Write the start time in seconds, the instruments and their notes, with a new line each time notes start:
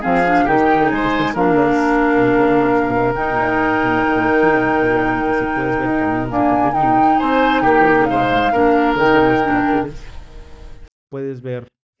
0.00 bassoon F3, clarinet C4, oboe G#4, flute F5
0.26 clarinet D4
0.44 bassoon D#3, clarinet D#4, oboe G4, flute G5
0.88 bassoon G#3, flute G#5
0.94 oboe C5
1.33 bassoon A#3, clarinet D4, oboe A#4, flute F5
3.14 bassoon D#4, clarinet D#4, flute G5
4.07 bassoon D#3
5.83 bassoon D#4
6.29 clarinet A#3, bassoon D4, flute G#5
6.73 bassoon D#4, clarinet D#4, flute G5
7.18 bassoon C4, oboe C5, flute G#5
7.61 bassoon A#3, oboe G4, flute G5
8.04 bassoon G#3, oboe C5, flute F5
8.52 bassoon A#3, clarinet D4, oboe A#4
8.97 bassoon D#3, clarinet D#4, flute G5
9.42 clarinet D4